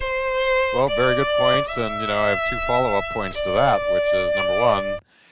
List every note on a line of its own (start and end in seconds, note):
0.00 0.83 C5
0.87 1.67 D5
1.67 3.33 E5
3.34 4.99 D5